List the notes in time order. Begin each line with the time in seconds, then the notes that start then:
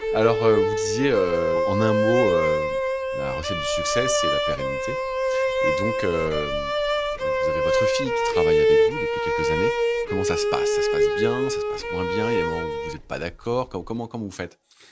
0.00 A4
1.12 C5
3.42 D5
4.57 C5
6.31 D5
7.19 C5
8.05 A#4
8.33 A4
8.91 A#4
10.06 G#4
11.81 A#4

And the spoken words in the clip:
Alors, euh, vous disiez, euh, en un mot, euh, la recette du succès, c'est la pérennité. Et donc, vous avez votre fille qui travaille avec vous depuis quelques années. Comment ça se passe? Ça se passe bien? Ça se passe moins bien? Il y a des moments où vous n'êtes pas d'accord? Comment, comment, vous faites?